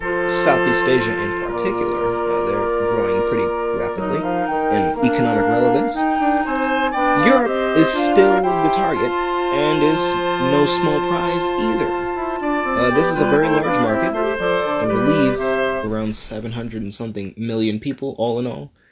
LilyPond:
<<
  \new Staff \with { instrumentName = "flute" } { \time 4/4 \tempo 4 = 121 c''2. d''4~ | d''1 | dis''8 f''8 g''4 f''2 | g''4 gis''4 g''8 f''8 dis''4 |
f''4 g''4 a''2~ | a''1~ | a''2 g''4. f''8 | e''4 d''2 e''4 | }
  \new Staff \with { instrumentName = "oboe" } { \time 4/4 a'2. ais'4~ | ais'1~ | ais'1~ | ais'4 c''4 d''4 c''4~ |
c''8 ais'8 c''2.~ | c''1~ | c''4 d''4. b'8 c''8 d''8 | g'8 c''4. b'4 c''4 | }
  \new Staff \with { instrumentName = "clarinet" } { \time 4/4 f'1~ | f'1 | dis'2 d'2 | dis'2 d'4 g'4 |
f'4 g'4 f'2~ | f'1~ | f'2 g'8 f'8 e'8 d'8 | e'8 f'16 g'16 a'4 g'2 | }
  \new Staff \with { instrumentName = "bassoon" } { \time 4/4 f2. ais,4 | ais1 | fis8 f8 dis4 ais2 | dis'8 d'8 c'4 b4 c'4 |
d'4 e'4 f'2 | f2. f'4~ | f'8 e'8 d'8 c'8 b8 g8 a8 b8 | c'8 a8 f8 d8 g4 c4 | }
>>